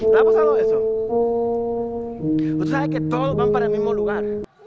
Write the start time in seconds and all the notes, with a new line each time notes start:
0.00 A3
1.08 A#3
2.19 D#3
3.31 G#3